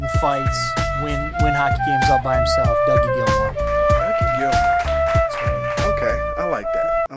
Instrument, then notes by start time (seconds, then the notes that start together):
flute
0.01 E5
1.32 F5
1.78 G5
2.23 E5
2.65 D5
3.06 C5
3.55 D5
3.98 E5
4.40 F5
4.85 E5
5.28 D5
6.62 E5